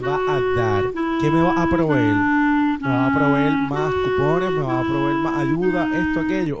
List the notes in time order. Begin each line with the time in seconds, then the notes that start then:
0.00 F#4
0.93 E4
1.86 D4
2.79 C#4
3.72 F#4
4.65 E4
5.58 D#4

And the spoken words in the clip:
va a dar. ¿Qué me va a proveer? Me va a proveer más cupones, me va a proveer más ayuda, esto, aquello.